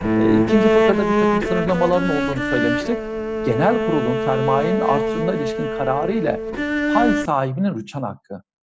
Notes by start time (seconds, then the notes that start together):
0.02 A2
0.48 A3
0.94 G#3
1.44 A3
1.70 B3
1.93 C#4
2.36 D4
2.84 A3
6.56 D4